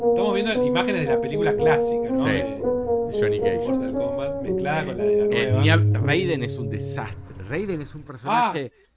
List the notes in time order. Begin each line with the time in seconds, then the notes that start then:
0.00 A#3
0.54 B3
1.06 A#3
1.32 G#3
1.58 A#3
2.08 C4
2.34 C#4
2.62 B3
2.86 A#3
3.12 G#3
3.41 A#3
3.65 C4
3.92 C#4
4.46 F#3
4.97 G#3
5.48 G#2
6.01 C#3